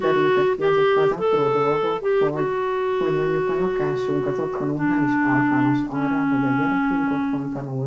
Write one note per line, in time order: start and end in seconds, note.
0.00 0.57 F#4
0.57 1.15 G4
1.17 2.01 A4
2.01 2.30 G4
2.33 4.75 F#4
4.75 5.89 D4
5.89 7.62 C#4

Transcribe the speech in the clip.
derültek ki azok az apró dolgok, hogy hogy mondjuk a lakásunk, az otthonunk nem is alkalmas arra, hogy a gyerekünk otthon tanul,